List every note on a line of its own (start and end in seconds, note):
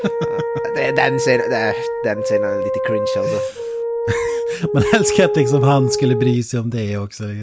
0.00 2.12 A#4
2.13 3.54 C5
3.55 4.59 A#4
4.59 6.36 G#4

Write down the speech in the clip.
Den scenen, den scenen är lite cringe alltså. Man älskar att liksom han skulle bry sig om det också.